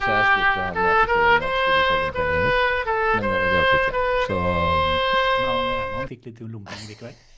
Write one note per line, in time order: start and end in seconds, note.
0.00 0.71 G4
0.74 1.07 A4
1.07 1.40 A#4
1.40 2.12 C5
2.14 2.85 B4
2.85 3.21 A4
3.21 3.92 C5
3.92 4.28 B4
4.28 6.06 C5